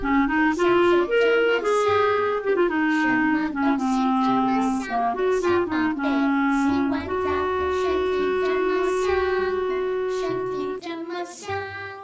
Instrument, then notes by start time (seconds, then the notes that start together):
clarinet
0.02 C#4
0.27 D#4
0.56 F4
1.07 A#4
1.61 G#4
2.43 G4
2.55 F4
2.69 D#4
3.51 C#4
3.77 C4
4.88 A#3
5.14 F#4
5.40 F4
5.66 D#4
5.95 C#4
7.05 F#4